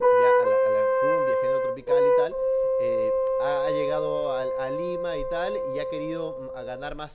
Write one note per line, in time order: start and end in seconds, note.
0.01 0.43 B4
0.43 1.80 C5
1.87 2.30 B4
2.30 6.98 C5